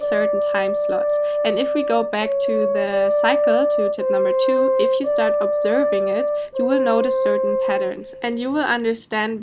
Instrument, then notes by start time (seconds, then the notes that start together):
horn
0.00 D5
2.18 C#5
2.89 D5
3.98 C5
5.03 D5
6.53 C5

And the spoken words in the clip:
certain time slots. And if we go back to the cycle, to tip number two, if you start observing it, you will notice certain patterns and you will understand